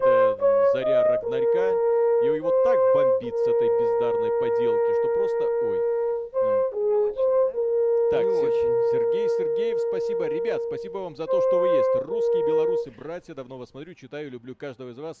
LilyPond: \new Staff \with { instrumentName = "horn" } { \time 4/4 \tempo 4 = 149 c''4 cis''4 dis''4 ais'4~ | ais'2 c''2 | ais'1~ | ais'2.~ ais'8. c''16~ |
c''8. gis'4 c''4 ais'4~ ais'16~ | ais'1~ | ais'1 | c''2 ais'2 | }